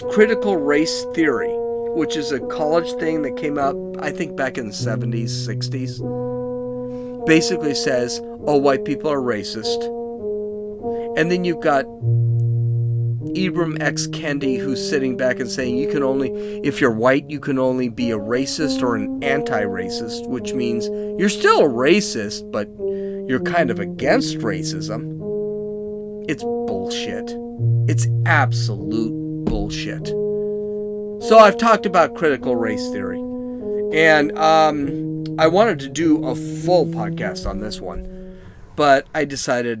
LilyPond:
\new Staff \with { instrumentName = "tuba" } { \time 4/4 \tempo 4 = 50 b4 ais4 b4 fis4 | b,4 b4 ais4 gis4 | ais8 gis8 ais4 ais,4 dis4 | g4 gis4 cis4 cis'8 c'8 |
ais4 gis2 g8 f8 | dis4 gis4 ais4 ais,4 | dis4 gis4 ais4 b4 | gis4 dis8 cis8 dis8 e8 fis4 | }